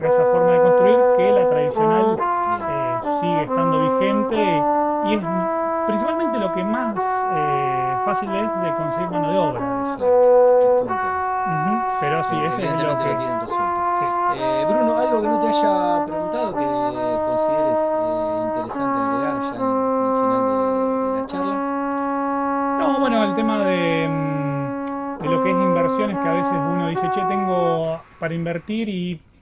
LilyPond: \new Staff \with { instrumentName = "trombone" } { \time 4/4 \tempo 4 = 69 b2 a8 f'8 e'8 d'8 | c'4 d'4 e'2 | fis'4. e'4 d'8 cis'8 b8~ | b8 fis'2 e'4 f'8~ |
f'8 dis'4 d'4 dis'8 d'8 dis'8~ | dis'4. cis'4 c'4.~ | c'8 cis'2.~ cis'8~ | cis'4 c'4 cis'4 fis'4 | }